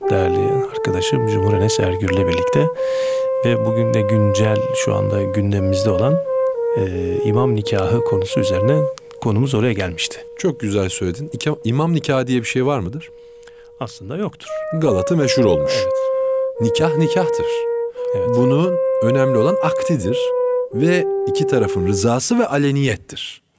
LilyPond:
\new Staff \with { instrumentName = "horn" } { \time 4/4 \tempo 4 = 87 g'4 a'2 b'4 | c''1 | cis''4 c''8 ais'8 gis'4 ais'4 | c''4 ais'2.~ |
ais'1~ | ais'4 dis''8 cis''8 c''2 | ais'2 b'4 c''4~ | c''4 b'4 g'2 | }